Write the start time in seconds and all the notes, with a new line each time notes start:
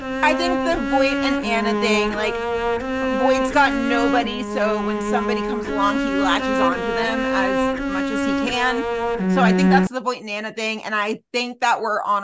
0.00 C4
0.75 C#4
1.42 G#3
2.13 A#3
2.80 C4
3.53 C#4
4.22 G#3
5.68 C#4
6.39 C4
6.72 A#3
7.06 C4
7.77 C#4
8.50 A#3
9.18 F#3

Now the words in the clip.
I think the Voight and Anna thing, like Voight's got nobody, so when somebody comes along, he latches onto them as much as he can. So I think that's the Voight and Anna thing, and I think that we're on